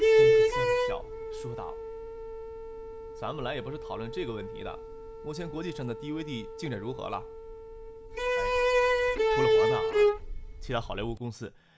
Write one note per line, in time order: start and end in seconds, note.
0.00 0.50 A4
0.51 0.99 B4
0.99 8.17 A4
8.17 9.16 B4
9.17 9.92 A4
9.92 10.17 G#4